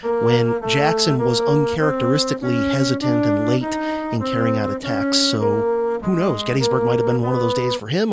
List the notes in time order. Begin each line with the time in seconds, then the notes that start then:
0.02 A#3
0.60 A3
1.18 A#3
1.78 C4
2.41 C#4
3.00 D4
3.61 D#4
4.19 C4
4.82 C#4
5.39 A#3
6.01 G#3
6.59 A#3
7.22 B3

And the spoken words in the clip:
when Jackson was uncharacteristically hesitant and late in carrying out attacks. So who knows? Gettysburg might have been one of those days for him.